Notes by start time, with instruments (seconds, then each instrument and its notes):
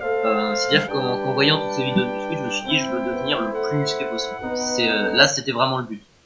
0.00 tuba A3, trombone A4, horn C5, trumpet F5
0.86 tuba G3, trombone D4, horn B4, trumpet G5
2.65 tuba C4, trombone E4, horn C5
3.11 tuba B3
3.50 tuba A3, trumpet F#5
4.41 tuba B3, trombone D#4, horn B4
4.85 horn A4